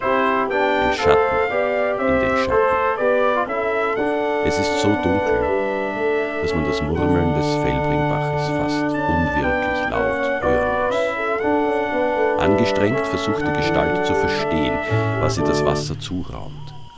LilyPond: <<
  \new Staff \with { instrumentName = "trumpet" } { \time 4/4 \tempo 4 = 121 c''4 g''4 f''2 | e''4 c''4 d''4 e''4 | fis''2. e''4~ | e''2 fis''2~ |
fis''2 a''4 g''4 | fis''4 d''4 e''4 fis''4~ | fis''4 e''2 fis''4~ | fis''4 e''2 d''4 | }
  \new Staff \with { instrumentName = "horn" } { \time 4/4 g'2 c''4 d''4 | c''2 b'4 a'4~ | a'2 b'2 | a'1~ |
a'2. b'4 | cis''4 b'4. a'4. | b'2 a'2~ | a'2~ a'8 g'8 fis'4 | }
  \new Staff \with { instrumentName = "trombone" } { \time 4/4 e'4 d'4 a'4 g'4~ | g'4 a'4 g'8. f'16 e'4 | d'1~ | d'4 cis'4 d'2~ |
d'1 | cis'4 fis'4 e'4 d'4~ | d'2 cis'4 d'4~ | d'2 cis'4 a4 | }
  \new Staff \with { instrumentName = "tuba" } { \time 4/4 c'4 b4 a4 b4 | c'4 a4 b4 cis'4 | d'4. cis'8 b8 a8 g4 | a2 d2~ |
d4 d'4 cis'4 b4 | ais4 b4 cis'4 d'8 cis'8 | b8 a8 g4 a4 d8 e8 | fis8 g8 a4 a,4 d4 | }
>>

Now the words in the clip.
Ein Schatten in den Schatten. Es ist so dunkel, dass man das Murmeln des Felbringbaches fast unwirklich laut hören muss. Angestrengt versucht die Gestalt zu verstehen, was ihr das Wasser zuraumt.